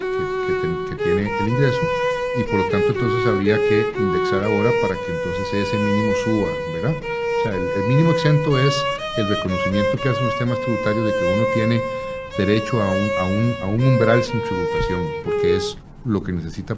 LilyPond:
\new Staff \with { instrumentName = "violin" } { \time 4/4 \tempo 4 = 122 fis'2 gis'8 ais'8 b'4~ | b'4 ais'8 gis'8 fis'4 gis'4 | fis'4 ais'4 b'2~ | b'2~ b'16 ais'4 b'8.~ |
b'4~ b'16 cis''4 dis''4 cis''8 c''16~ | c''16 cis''4 c''2~ c''8.~ | c''4 cis''2. | c''4 ais'2 gis'4 | }